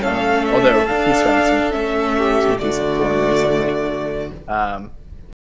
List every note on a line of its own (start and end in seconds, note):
0.00 0.89 A3
0.00 0.86 C#4
0.00 2.17 A4
0.00 0.45 F5
0.45 0.86 E5
0.86 1.70 D4
0.86 1.73 D4
0.86 1.71 F5
1.70 2.59 A3
1.70 2.56 C#4
1.70 2.57 E5
2.18 2.61 G4
2.58 4.31 D3
2.58 4.31 A3
2.58 4.33 F#4
2.58 4.30 D5